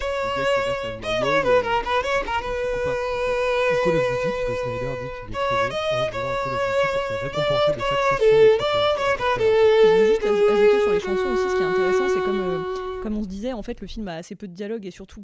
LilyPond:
\new Staff \with { instrumentName = "violin" } { \time 4/4 \tempo 4 = 147 cis''2~ cis''8 dis''8 cis''8 b'8 | ais'8 b'8 cis''8 ais'8 b'2~ | b'1~ | b'4 cis''4 dis''4 cis''4~ |
cis''2 d''4 cis''4 | a'4 d''4 cis''8 b'8 a'4~ | a'4 gis'2 fis'4~ | fis'1 | }